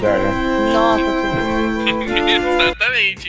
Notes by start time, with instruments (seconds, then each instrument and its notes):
0.00 double bass C4, viola E4, saxophone C5, violin G5
1.39 double bass A3
1.75 saxophone B4
2.05 double bass D4, viola F4, saxophone A4, violin F5
2.41 saxophone B4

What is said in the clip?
lugar, né? Nossa, assim. Exatamente.